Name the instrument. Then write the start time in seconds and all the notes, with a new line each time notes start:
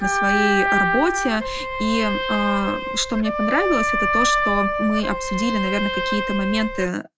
oboe
0.00 G4
1.40 C5
3.23 D5
5.02 C5